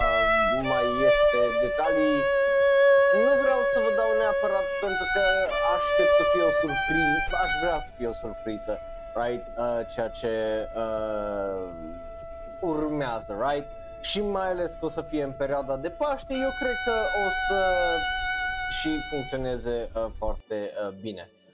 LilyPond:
\new Staff \with { instrumentName = "violin" } { \time 4/4 \tempo 4 = 99 e''4 d''2 cis''4~ | cis''1 | fis''4 d''2 g''4 | fis''4 e''2.~ |
e''1~ | e''1~ | e''2. fis''4~ | fis''1 | }